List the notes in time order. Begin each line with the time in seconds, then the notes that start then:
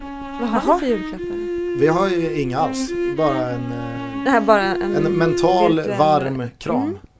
0.00 C#4
0.88 D#4
1.17 F4
2.57 C4
2.88 F4
3.17 D#4
3.46 C#4
4.59 F4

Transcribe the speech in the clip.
Vad har Jaha. ni för julklappar? Vi har ju inga alls. Bara en, eh, Det här är bara en, en mental varm kram Mm.